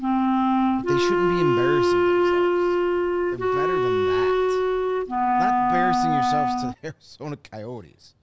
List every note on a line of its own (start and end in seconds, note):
0.00 0.83 C4
0.83 3.36 F4
3.37 5.06 F#4
5.07 6.74 B3